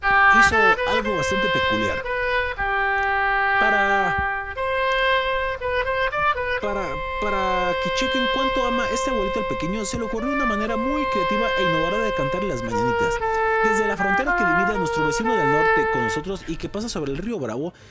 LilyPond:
\new Staff \with { instrumentName = "oboe" } { \time 4/4 \tempo 4 = 118 g'4 a'8 b'8 c''2 | b'4 g'2.~ | g'4 c''2 b'8 c''8 | d''8 b'8 c''2.~ |
c''1 | d''4 c''2.~ | c''4 ais'4 a'4. g'8 | f'4 ais'4 a'2 | }